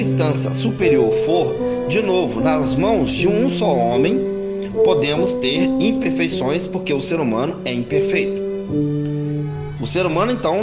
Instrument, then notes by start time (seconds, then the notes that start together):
tuba
0.00 C3
0.80 A3
1.57 B3
2.38 C4
3.18 F3
3.91 G3
4.74 A3
5.15 B3
5.54 C4
6.29 F#3
7.89 G3
8.68 D3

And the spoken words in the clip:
instância superior for de novo nas mãos de um só homem, podemos ter imperfeições porque o ser humano é imperfeito. O ser humano então